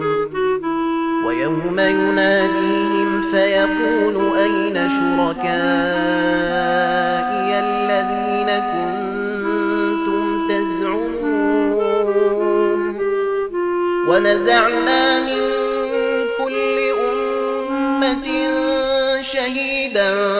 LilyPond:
\new Staff \with { instrumentName = "clarinet" } { \time 4/4 \tempo 4 = 102 gis'8 fis'8 e'2 dis'4 | e'2 dis'4 e'4 | cis'4 b8 cis'8 dis'4 b4~ | b1 |
e'2. d'4 | a'8 g'8 f'4 g'4 f'4~ | f'4 e'4 gis'4 ais'4 | gis'2 cis'4 dis'4 | }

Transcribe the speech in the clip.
ويوم يناديهم فيقول أين شركائي الذين كنتم تزعمون؟ ونزعنا من كل أمة شهيدا